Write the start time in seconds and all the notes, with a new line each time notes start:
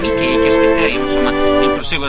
0.00 A3 E4 A4 C5
0.90 B3 D4 G4 D5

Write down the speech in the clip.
Michei che aspetteremo insomma nel proseguo